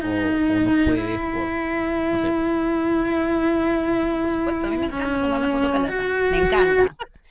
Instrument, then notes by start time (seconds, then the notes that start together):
cello
0.00 D#4
0.97 E4
4.91 C#4
5.87 F#4